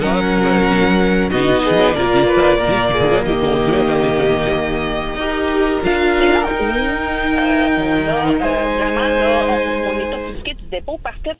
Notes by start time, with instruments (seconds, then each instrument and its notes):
0.00 cello F#3, viola C#4, violin A#4 F#5
1.30 cello B3, viola D#4, violin F#4 D#5
1.64 violin G#4
1.93 cello A#3, viola F4, violin A#4 D5
2.27 violin B4
2.57 cello A#2, viola A#3, violin A#4
2.92 violin G#4
3.23 cello D#3, violin G4 D#5
5.14 cello D#4, viola G4, violin A#4
5.82 cello D4, viola F4, violin F5
6.44 viola D#4, violin G5
6.51 cello D#4
7.77 cello D#3
8.40 cello G#3, violin C5 G#5